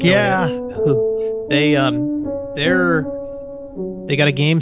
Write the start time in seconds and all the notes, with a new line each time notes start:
0.00 C#4
0.37 B3
0.75 A3
1.48 D4
2.24 C#4
2.64 C4
3.01 C#4
3.76 F#3